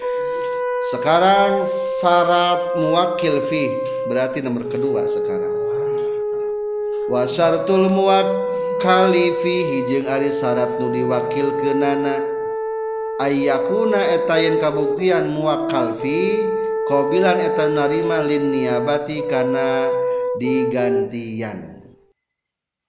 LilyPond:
\new Staff \with { instrumentName = "horn" } { \time 4/4 \tempo 4 = 91 b'2 c''2~ | c''2~ c''8. ais'16 gis'4~ | gis'2.~ gis'16 cis''8.~ | cis''16 b'2. a'8.~ |
a'1~ | a'16 b'4. a'8 gis'8 fis'8 e'8.~ | e'16 a'2.~ a'8.~ | a'4 b'2 a'8 g'8 | }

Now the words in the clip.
Sekarang syarat muwakil fi berarti nomor kedua sekarang. Wa syartul muwakkali fihi jeung ari syarat nu diwakil kenana ayakuna etayen kabuktian muwakkal fi qabilan etan narima lin niyabati kana digantian.